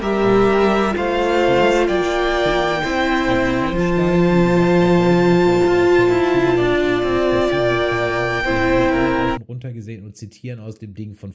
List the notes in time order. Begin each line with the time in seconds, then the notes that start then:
0.00 G3 G4 A#4 E5
0.91 F4 C5 F5
0.97 A3
1.87 A#3 D5 G5
2.82 C4 E4 C5
3.72 F3 F4
3.78 A5
5.67 F4
6.08 E4
6.56 D4 D5
7.02 C4
7.50 A#3 G5
8.44 C4 E4 C5
8.91 A#4